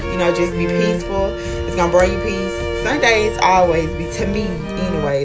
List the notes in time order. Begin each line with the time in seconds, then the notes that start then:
0.00 A#3 F4 A#4 C#5
0.48 F3 A4 C5
0.98 A#3 A#4 D5
4.09 A3
4.58 G3 G4 D#5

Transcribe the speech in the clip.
You know, just be peaceful. It's gonna bring you peace. Sundays always be to me anyway.